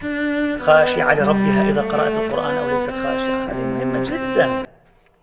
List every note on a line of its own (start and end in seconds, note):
0.01 0.59 D4
0.59 1.17 B3
1.18 1.75 G3
1.75 2.31 A3
2.31 2.89 B3
2.89 3.47 C4
3.50 4.09 C3
4.09 4.65 C4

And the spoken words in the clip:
خاشعة لربها إذا قرأت القرآن أو ليست خاشعة. هذه مهمة جدا.